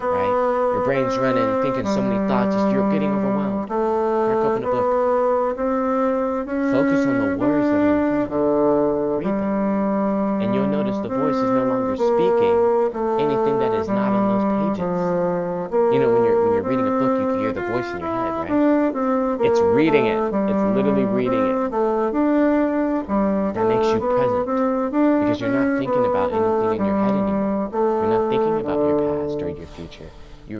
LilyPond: \new Staff \with { instrumentName = "bassoon" } { \time 4/4 \tempo 4 = 65 b4 c'4 g2 | a4 b4 c'4 cis'4 | d'4 d4 g2 | c'4 ais4 a4 g4 |
f4 ais4 c'4 f'8 e'8 | d'8 c'8 ais8 a8 g4 c'8 a8 | d'4 g8 a8 b8 c'8 d'8 cis'8 | b8 a8 g4 a4 d4 | }